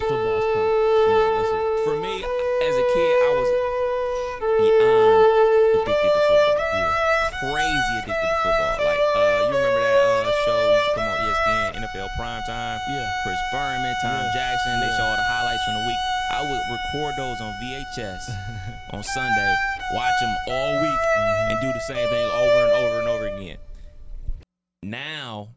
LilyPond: \new Staff \with { instrumentName = "violin" } { \time 4/4 \tempo 4 = 82 a'2. b'4~ | b'2 a'2 | d''4 e''4 fis''4 e''4 | d''4 cis''4 d''4 e''4 |
fis''1~ | fis''1~ | fis''2 g''4 fis''4 | e''2 d''2 | }